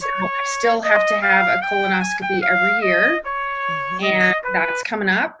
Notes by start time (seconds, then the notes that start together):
0.00 C#5
0.82 D#5
1.21 F5
1.61 G5
2.00 G#5
2.21 G5
2.41 F5
2.81 D#5
3.24 C#5
4.02 D#5
4.43 B4